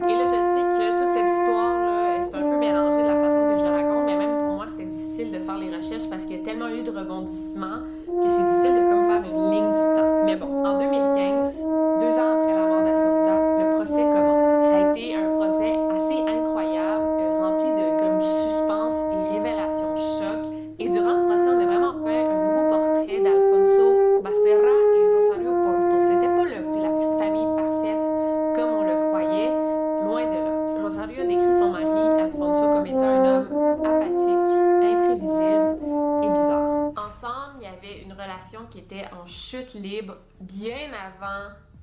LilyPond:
\new Staff \with { instrumentName = "horn" } { \time 4/4 \tempo 4 = 52 f'2 d'2 | dis'2. f'4 | dis'4 cis'4 dis'2 | d'4 dis'2.~ |
dis'2 f'4 dis'4 | g'4 gis'4 f'4 dis'4~ | dis'2. f'8 dis'8 | d'8 c'8 d'16 dis'16 f'4 dis'8 d'4 | }